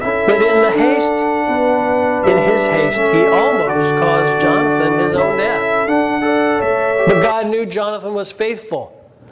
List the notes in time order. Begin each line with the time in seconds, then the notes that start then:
0.00 C#4 E4 A4 E5
0.72 D4 F#5
1.46 B3 B4
2.22 G3 E5
2.94 A3 C#4 A4
3.65 D3 F#4 D5
4.38 D4
5.13 C#4 E4 E5
5.86 D4 F#5
6.21 A4 D5
6.57 A3 C#5 E5
6.98 G4